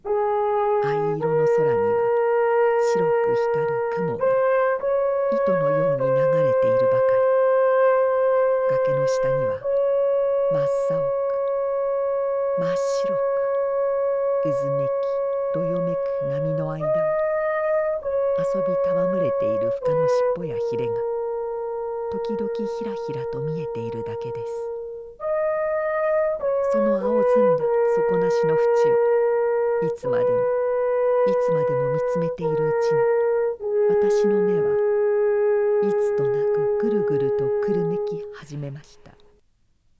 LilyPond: \new Staff \with { instrumentName = "horn" } { \time 4/4 \tempo 4 = 50 gis'4 ais'2~ ais'8 c''8 | cis''4 c''2. | cis''1~ | cis''2 dis''4 cis''4~ |
cis''8 b'8 ais'2.~ | ais'4 dis''4 cis''8 b'8 ais'4~ | ais'4 b'2 ais'4 | gis'1 | }